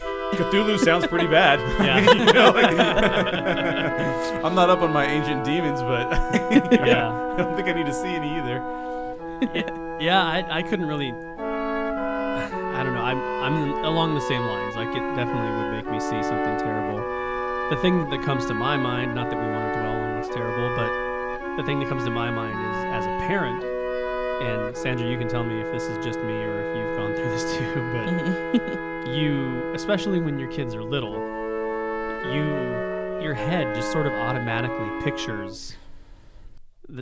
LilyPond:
<<
  \new Staff \with { instrumentName = "flute" } { \time 4/4 \tempo 4 = 54 e''2 dis''4 e''4 | fis''1~ | fis''16 gis''2 e''4 a''8.~ | a''4~ a''16 gis''4 fis''4 gis''8.~ |
gis''4~ gis''16 fis''4 gis''4.~ gis''16~ | gis''16 a''4 dis''4 b'4.~ b'16~ | b'1 | cis''4 dis''4 c''4 cis''4 | }
  \new Staff \with { instrumentName = "oboe" } { \time 4/4 b'4 c''4 b'8 a'8 gis'4 | cis''4 b'2.~ | b'2~ b'16 cis''8 b'8 a'8 b'16~ | b'16 cis''4. b'8 a'4 d''8.~ |
d''16 cis''4 a'4 d''4 cis''8.~ | cis''4~ cis''16 b'4 gis'4.~ gis'16~ | gis'1 | a'2 gis'2 | }
  \new Staff \with { instrumentName = "clarinet" } { \time 4/4 g'4 fis'2 e'4~ | e'2 dis'2~ | dis'16 e'2 cis'4 fis'8.~ | fis'4~ fis'16 f'4 fis'4.~ fis'16~ |
fis'16 f'4 fis'2 f'8.~ | f'16 fis'2 e'4.~ e'16~ | e'1~ | e'4 fis'4 dis'4 e'4 | }
  \new Staff \with { instrumentName = "bassoon" } { \time 4/4 e'4 a4 b4 cis'8 b8 | a4 b2.~ | b16 e2 a8 gis8 fis8 gis16~ | gis16 a8 b8 cis'4 d'4 b8.~ |
b16 cis'8 d'4. b4 cis'8.~ | cis'16 fis4 b4 e4.~ e16~ | e1 | a4 fis4 gis4 cis4 | }
>>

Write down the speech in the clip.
Cthulhu sounds pretty bad. Yeah. You know, like- I'm not up on my ancient demons, but Yeah. I don't think I need to see any either. Yeah, I I couldn't really. I don't know. I'm I'm in, along the same lines. Like it definitely would make me see something terrible. The thing that comes to my mind, not that we want to dwell on what's terrible, but the thing that comes to my mind is as a parent. And Sandra, you can tell me if this is just me or if you've gone through this too. But you, especially when your kids are little, you your head just sort of automatically pictures the